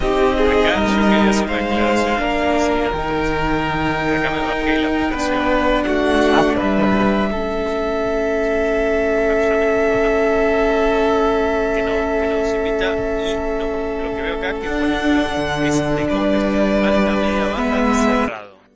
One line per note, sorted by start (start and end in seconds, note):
0.00 0.73 C4
0.00 2.17 D#4
0.00 0.37 G4
0.00 1.45 D#5
0.37 0.73 G#4
0.73 1.46 G3
0.73 1.46 A#4
1.46 2.19 G#3
1.46 2.20 C5
1.46 2.91 F5
2.17 2.92 A#3
2.17 2.90 D4
2.17 5.11 A#4
2.91 4.38 D#3
2.91 5.15 D#4
2.91 5.82 G5
4.38 5.11 D#4
5.11 5.85 B3
5.11 7.32 D4
5.11 5.84 B4
5.82 6.60 A3
5.82 6.56 F#4
5.82 6.55 F#5
6.56 7.32 G3
6.56 7.29 B4
6.56 14.61 E5
7.31 14.64 A3
7.31 14.64 C#4
7.31 16.08 A4
14.61 15.36 D4
14.61 17.55 D4
14.61 16.07 F#5
15.36 16.09 D3
16.08 17.56 G3
16.08 18.28 B4
16.08 17.55 D5
17.55 18.29 G#3
17.55 18.29 B3
17.55 18.29 E5